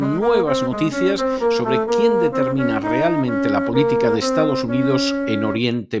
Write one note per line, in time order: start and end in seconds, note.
0.00 0.21 G#3
0.21 0.44 A#3
0.46 0.69 C4
0.71 0.90 G#3
0.90 1.14 C#4
1.17 1.39 C4
1.39 1.62 A#3
1.63 1.86 A3
1.86 2.31 A#3
2.31 2.55 C4
2.57 2.80 C#4
2.82 3.26 D#4
3.26 3.72 C#4
3.73 4.19 A#3
4.19 4.66 C4
4.66 5.58 C#4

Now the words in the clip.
nuevas noticias sobre quién determina realmente la política de Estados Unidos en Oriente